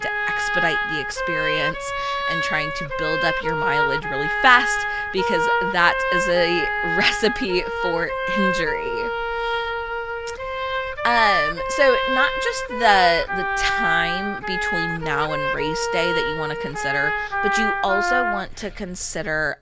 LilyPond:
\new Staff \with { instrumentName = "oboe" } { \time 4/4 \tempo 4 = 104 gis'2 c''4 cis''4~ | cis''4 c''4 ais'4 gis'4~ | gis'4 ais'4 c''4 gis'4~ | gis'4 ais'4 c''4 ais'4~ |
ais'2 c''4 d''4 | c''2 b'4 g'4~ | g'4 gis'4 ais'8 c''8 ais'4~ | ais'4 gis'4 g'4 f'4 | }